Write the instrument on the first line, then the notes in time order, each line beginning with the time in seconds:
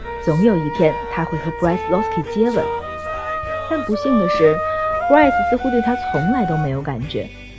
flute
0.03 A#4
1.67 A4
2.25 A#4
2.80 D#5
3.91 D5
4.44 D#5
5.00 F5
5.57 F#5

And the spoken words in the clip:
总有一天他会和 Bryce Losky 接吻。但不幸的是，Bryce 似乎对他从来都没有感觉，